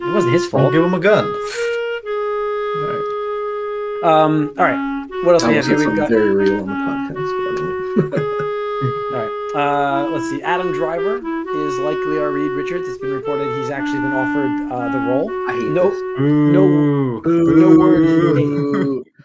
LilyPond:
\new Staff \with { instrumentName = "clarinet" } { \time 4/4 \tempo 4 = 118 f'4 fis'4 gis'4 ais'4 | gis'1~ | gis'4 cis'4 fis'8 e'8 dis'4 | e'8 dis'8 cis'4 fis'2 |
gis'2.~ gis'8 e'8~ | e'8 fis'4 g'8 e'8 fis'4.~ | fis'4. g'8 a'4 d'4~ | d'4 cis'4 fis'2 | }